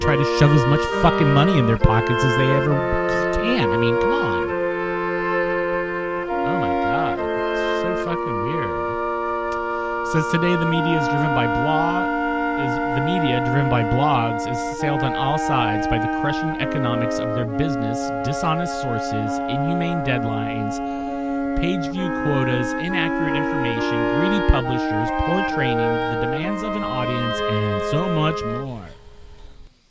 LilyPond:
<<
  \new Staff \with { instrumentName = "flute" } { \time 4/4 \tempo 4 = 67 d''4 dis''4 c''4 dis''4 | cis''4 c''2 f''4 | dis''4 d''2. | f''1~ |
f''8 g''2 dis''4 f''8~ | f''1~ | f''8 gis''2. g''8~ | g''4. dis''2~ dis''8 | }
  \new Staff \with { instrumentName = "oboe" } { \time 4/4 ais'2 c''4 a'4 | ais'4 a'2 ais'4 | c''4 ais'2.~ | ais'1~ |
ais'2~ ais'8 gis'4.~ | gis'1~ | gis'2 ais'2 | c''8 ais'4 c''2~ c''8 | }
  \new Staff \with { instrumentName = "clarinet" } { \time 4/4 f'4 g'4 f'2~ | f'1~ | f'1 | d'1~ |
d'8 dis'2. cis'8~ | cis'1~ | cis'8 dis'4 e'4 f'4 dis'8~ | dis'2~ dis'8 gis'4. | }
  \new Staff \with { instrumentName = "bassoon" } { \time 4/4 ais4 g4 a4 f4 | ais4 f2 cis'4 | a4 ais2.~ | ais1~ |
ais8 dis'2 c'4 cis'8~ | cis'4. cis2 cis'8~ | cis'8 c'4 cis'4 d'4 dis'8~ | dis'8 dis4 gis2~ gis8 | }
>>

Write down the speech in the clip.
try to shove as much fucking money in their pockets as they ever can. I mean, come on. Oh my god. It's so fucking weird. Says today the media is driven by blog is the media driven by blogs is assailed on all sides by the crushing economics of their business, dishonest sources, inhumane deadlines, page view quotas, inaccurate information, greedy publishers, poor training, the demands of an audience, and so much more.